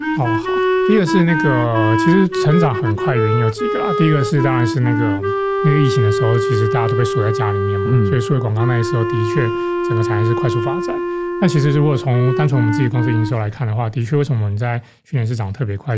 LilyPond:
\new Staff \with { instrumentName = "clarinet" } { \time 4/4 \tempo 4 = 144 dis'8 e'8 fis'4. e'8 dis'4 | e'4. fis'8 gis'8 fis'16 e'16 fis'8 a'8~ | a'8 gis'2 e'4 d'8~ | d'8 g'2.~ g'8~ |
g'1~ | g'8 f'2.~ f'8~ | f'1~ | f'4 fis'4 d'4 dis'4 | }